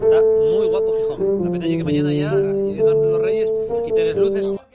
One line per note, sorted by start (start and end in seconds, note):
0.00 1.14 A3
1.18 1.38 G3
1.38 1.61 F3
1.61 1.83 E3
1.84 2.29 D3
2.29 2.75 G3
2.77 3.68 A3
3.69 3.88 A#3
3.88 4.11 A3
4.15 4.57 G3